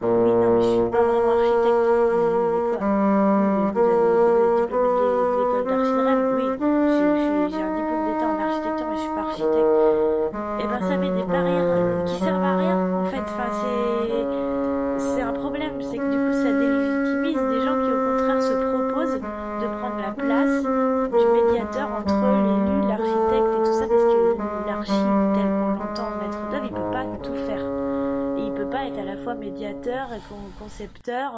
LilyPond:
\new Staff \with { instrumentName = "bassoon" } { \time 4/4 \tempo 4 = 64 ais,4 ais2 g4 | ais4 b4 c'4 d'4 | dis'2 dis4 gis8 fis8 | f4 fis4 gis4 cis4~ |
cis4 cis'4. c'4.~ | c'8 gis4 cis'8 c'8 ais8 gis8 g8~ | g8 a4 ais8 gis8 g4 gis8~ | gis8 gis,8 cis2. | }